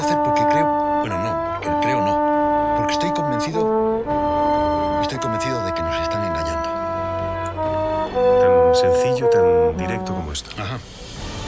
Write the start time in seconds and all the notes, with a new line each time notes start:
0.00 D4
1.07 E4
1.61 D4
3.51 A3
4.04 D4
5.13 E4
7.55 D#4
8.13 B3
9.19 A#3
9.73 F#3